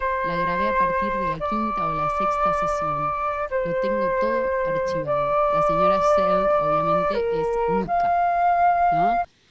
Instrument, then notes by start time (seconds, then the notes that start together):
flute
0.00 C5
1.40 D5
3.50 C5
5.05 D5
7.14 A#4
7.87 F5